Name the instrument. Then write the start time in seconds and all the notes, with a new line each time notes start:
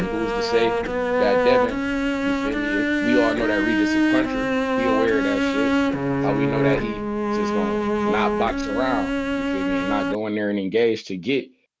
cello
0.00 A#3
0.86 B3
1.69 C#4
2.52 D4
3.40 D#4
4.24 C4
5.09 C#4
5.93 C#3
6.78 G#3
8.49 C#4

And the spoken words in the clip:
And who's to say that Devin? You feel me? It- we all know that Regis is a puncher. He aware of that shit. How we know that he just gonna not box around. You feel me? And not go in there and engage to get